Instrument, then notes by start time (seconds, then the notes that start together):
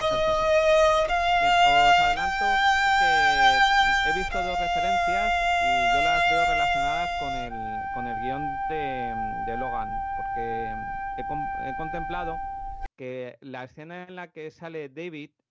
violin
0.00 D#5
1.08 F5
2.16 G5
4.31 F5
7.50 G5